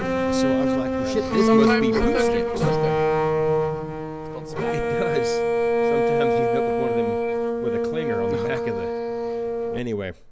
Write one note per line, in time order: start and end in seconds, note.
0.00 1.30 C4
1.30 1.96 A3
1.98 2.62 A#3
2.62 4.57 D#3
4.59 9.79 A#3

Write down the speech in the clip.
So I was like, well, shit, this must be Pooh sometimes your Sticks. poo does stick. It's called spackle. It does. Sometimes you end up with one of them with a clinger on the back of the. Anyway,